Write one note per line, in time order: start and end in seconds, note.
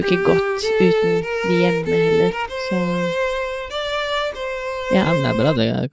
0.01 0.62 G4
0.62 1.21 A4
1.21 1.83 A#4
1.85 2.32 A4
2.32 2.47 A#4
2.48 3.70 C5
3.70 4.32 D5
4.34 5.58 C5